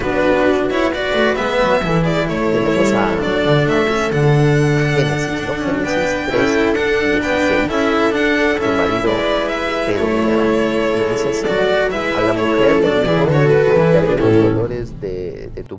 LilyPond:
<<
  \new Staff \with { instrumentName = "violin" } { \time 4/4 \tempo 4 = 131 b'4. cis''8 d''4 e''4~ | e''8 d''8 cis''2 d''4 | e''4 fis''2.~ | fis''8. g''2 fis''4 g''16~ |
g''8. e''4 fis''4 e''4 d''16~ | d''8. e''4 cis''2~ cis''16~ | cis''4 d''4 e''4 cis''4 | d''4 cis''8 b'4. a'4 | }
  \new Staff \with { instrumentName = "viola" } { \time 4/4 fis'2 b'2 | a'8 gis'8 a'2.~ | a'1~ | a'8. b'4 a'2 b'16~ |
b'8. a'2. b'16~ | b'4.~ b'16 a'2~ a'16~ | a'2 b'4 a'4~ | a'8 gis'8 a'4. gis'8 e'4 | }
  \new Staff \with { instrumentName = "cello" } { \time 4/4 d'4. e'8 fis'4 b4 | e'2. d'4~ | d'8 cis'8 d'2.~ | d'4.~ d'16 e'4 d'4~ d'16~ |
d'8. e'4 d'4 e'4~ e'16~ | e'1~ | e'4 fis'4 e'2 | d'8 e'8 fis'4 e'8. d'16 cis'4 | }
  \new Staff \with { instrumentName = "double bass" } { \time 4/4 b2~ b8 a8 gis8 fis8 | e4 a4 g4 fis8 d8 | a4 d2~ d8. d'16~ | d'16 cis'8 b4 cis'4 d'4 b16~ |
b8. cis'4 d'4 cis'4 gis16~ | gis4.~ gis16 a2~ a16 | gis4 fis4 gis4 a8 cis'8 | fis8 e8 d4 e4 a,4 | }
>>